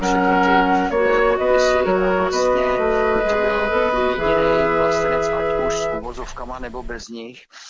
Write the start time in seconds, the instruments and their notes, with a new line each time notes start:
0.00 bassoon F#3, clarinet C#4, oboe A#4, flute F#5
0.90 bassoon A#3, clarinet F#4, flute C#5, oboe C#5
1.37 bassoon B3, oboe B4, flute D#5
1.84 bassoon F#3, oboe A#4, flute C#5
2.31 bassoon B3, oboe B4, flute D#5
2.77 bassoon A3
3.23 bassoon G#3, clarinet G#4
3.68 bassoon B3, clarinet A4
3.92 clarinet F#4
4.16 bassoon E3, clarinet G#4, flute E5